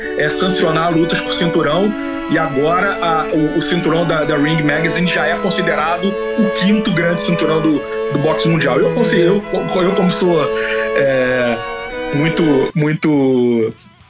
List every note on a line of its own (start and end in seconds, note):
0.00 0.83 D4
0.00 0.86 F#4
0.00 0.83 A4
0.00 1.67 F#5
0.83 1.66 B3
0.83 1.69 D4
0.83 1.69 B4
1.68 3.35 C#4
1.68 2.50 C#4
1.68 2.53 E4
1.68 3.35 E5
2.50 3.33 A3
2.50 4.18 A4
3.35 3.77 D4
3.35 5.03 D4
3.35 5.02 F#5
3.77 4.19 C#4
4.18 4.61 B3
4.18 5.83 B4
4.61 5.01 A3
5.01 5.85 G#3
5.01 11.90 E4
5.01 5.86 E5
5.83 6.91 A3
5.83 6.87 A4
5.83 6.69 C#5
6.69 7.74 D5
6.91 7.73 G#3
6.91 7.72 B4
7.72 8.56 A3
7.72 8.55 A4
7.72 8.57 C#5
8.57 9.40 E3
8.57 8.97 G#4
8.57 9.41 B4
8.97 9.39 A4
9.40 10.23 G#3
9.40 10.24 B4
9.40 10.23 E5
10.23 11.06 A3
10.23 11.07 A4
10.23 11.05 C#5
11.05 11.90 A#3
11.05 11.89 C#5
11.05 12.70 F#5
11.89 12.70 B3
11.89 12.70 D#4
11.89 12.31 B4
12.31 12.70 A4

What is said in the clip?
é, sancionar lutas por cinturão e agora a, o, o, cinturão da, da, Ring Magazine já é considerado o quinto grande cinturão do, do boxe mundial. Eu, eu, eu como sou é, muito, muito,